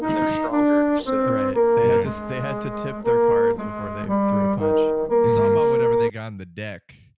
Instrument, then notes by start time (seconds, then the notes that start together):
bassoon
0.00 D#4
0.51 D4
1.05 C4
1.53 A#3
2.03 G#3
3.03 A#3
3.57 G#3
4.07 G3
4.58 D#3
5.08 A#3